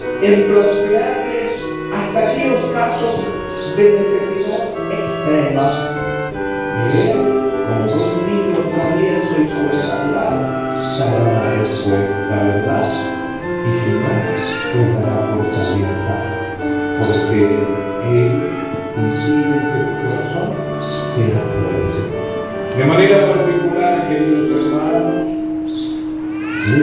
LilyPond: <<
  \new Staff \with { instrumentName = "clarinet" } { \time 4/4 \tempo 4 = 76 b'2. cis''4~ | cis''2 e''4 fis''4 | g''4 e''2 a''4 | g''8 f''8 e''4 c''4 g''4~ |
g''4 a''2 e''8 fis''8 | g''4 fis''4 e''2 | fis''2 d''4 b'4 | d''4. c''8 b'4 a'8 b'16 c''16 | }
  \new Staff \with { instrumentName = "violin" } { \time 4/4 fis'4 gis'8 ais'8 b'2 | ais'2 cis''4 d''8 c''8 | b'4 g'4 c''2 | b'4 g'2. |
c''2. g'8 a'8 | ais'4 a'4 b'4 a'4~ | a'2 fis'4 g'4 | a'8 g'8 fis'4 g'2 | }
  \new Staff \with { instrumentName = "clarinet" } { \time 4/4 dis'2 fis'4 gis'4 | fis'2 g'4 a'4 | d'4 c'8 d'8 e'4 f'8 e'8 | d'4 c'4 e'4 d'4 |
e'4 f'4 c'8 d'8 e'4~ | e'4 d'2 cis'4 | d'2 a4 e'4 | a4 d'2 e'8 c'8 | }
  \new Staff \with { instrumentName = "tuba" } { \time 4/4 b8 ais8 gis4 dis4 e4 | fis2 e4 d4 | g4 c'8 b8 a8 g8 f4 | g4 c4 c'4 b4 |
c'4 f8 g8 a8 ais8 c'4 | cis'4 d'4 g4 a4 | d2. e4 | fis4 d4 g8 a8 c'8 a8 | }
>>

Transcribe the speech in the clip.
en plantearles hasta aquellos casos de necesidad extrema. Que Él, como un niño travieso y sobrenatural, sabrá la respuesta, ¿verdad? Y si no, pues dará fortaleza porque Él incide que tu corazón sea fuerte. De manera particular, queridos hermanos, en